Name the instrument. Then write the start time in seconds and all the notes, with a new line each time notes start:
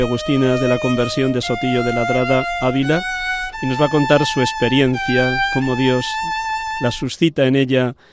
violin
0.00 D#5
1.42 F5
2.81 F#5
3.52 A5
4.93 G5
5.61 A5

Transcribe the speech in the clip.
Agustinas de la Conversión de Sotillo de Ladrada, Ávila, y nos va a contar su experiencia, cómo Dios la suscita en ella